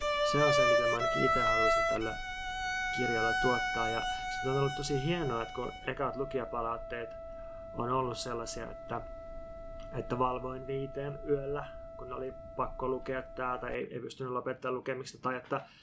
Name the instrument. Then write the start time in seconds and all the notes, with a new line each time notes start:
violin
0.00 D5
0.99 E5
2.00 F#5
5.90 E5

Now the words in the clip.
se on se, mitä mä ainakin itse haluaisin tällä kirjalla tuottaa. Ja se on ollut tosi hienoa, että kun ekat lukijapalautteet on ollut sellaisia, että, että valvoin viiteen yöllä kun oli pakko lukea tämä tai ei, ei pystynyt lopettamaan lukemista tai että,